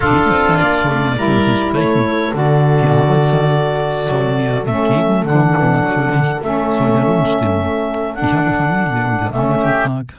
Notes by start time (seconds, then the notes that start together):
0.00 D4 F4 A4
0.27 C4
0.56 A#3 D5
0.89 A3
1.16 G3 E4 A#4
1.73 A3 A4 C#5
2.32 D3 F#4 D5
4.07 F#3
4.66 A3 C#4 E5
5.24 D3 D4 F#5
5.57 E3
5.83 F#3
6.09 D3
6.42 A3 C#4 E5
8.14 D4 F#5
9.31 A3 C#4 E5
9.62 G4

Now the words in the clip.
Tätigkeit soll mir natürlich entsprechen. Die Arbeitszeit soll mir entgegenkommen und natürlich soll der Lohn stimmen. Ich habe Familie und der Arbeitsvertrag